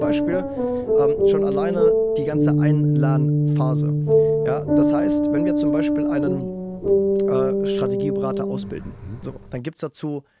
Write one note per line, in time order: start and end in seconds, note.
0.00 0.29 D4
0.30 0.56 C#4
0.56 0.85 B3
0.87 1.16 A3
1.18 1.76 G3
1.76 2.32 A3
2.32 4.07 D3
4.07 4.65 A3
4.67 6.24 D4
6.24 6.82 F#3
6.84 8.59 G3